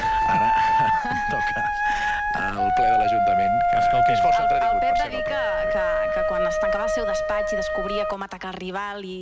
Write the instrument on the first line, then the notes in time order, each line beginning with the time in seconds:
flute
0.00 A5
0.99 G#5
2.55 F#5
3.03 F5
5.09 D#5